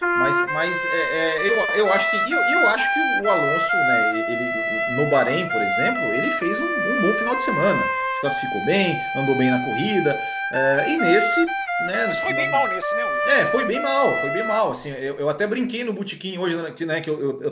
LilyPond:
\new Staff \with { instrumentName = "trumpet" } { \time 4/4 \tempo 4 = 131 f'4 c''2 d''4 | e''4 f''4 g''4 e''4 | f''4 e''2. | f''4 e''4 d''2 |
c''2 g''2~ | g''2. a''8 g''8 | f''4 g''8 f''8 e''2 | d''2 e''2 | }